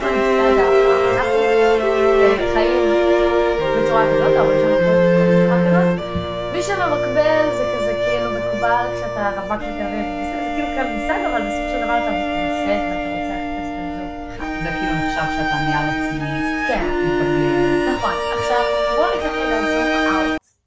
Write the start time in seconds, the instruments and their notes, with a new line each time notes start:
0.00 cello C4, viola G4, violin C5 E5
0.58 cello A#3
1.19 cello A3, viola A4, violin F5
1.79 viola G4, violin E5
2.37 cello A#3, viola F4, violin A#4 D5
3.58 cello D#3, viola G4, violin C5
4.78 cello F3, viola F4, violin A4
5.97 cello A#2, violin A#4 D5
9.59 cello A#3, viola D4, violin F5
14.38 cello D#4, viola D#4, violin G5
16.20 violin G#5
16.79 cello D4, viola F4, violin A#5
17.99 cello A#3, viola A#4, violin D5
19.19 cello D#4, violin D#5 G5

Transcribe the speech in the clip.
בנושא הזה אף פעם. אנחנו אה, חיים בצורה כזאת, ההורים שלנו חיים בצורה כזאת, מי שממקבל זה כזה כאילו מקובל כשאתה רווק בתל אביב וזה, זה כאילו כאן מושג, אבל בסופו של דבר אתה מתמסד ואתה רוצה לחפש בן זוג אחד. זה כאילו נחשב שאתה נהיה רציני, כן, מתבגר. נכון. עכשיו, בואו ניקח רגע זום אאוט